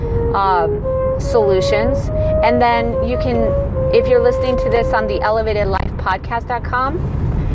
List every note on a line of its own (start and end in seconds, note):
0.00 0.41 A#4
0.43 0.81 G#4
0.81 1.21 C5
1.21 2.04 C#5
2.05 2.67 D#5
2.68 2.89 C#5
2.90 3.09 C5
3.09 3.30 D#5
3.30 3.72 C#5
3.72 5.38 C5